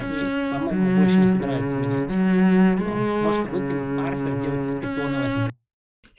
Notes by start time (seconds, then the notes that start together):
0.00 C#4
0.71 F#3
1.39 C#3
2.08 F#3
2.77 G#3
3.46 C#3
4.82 C#4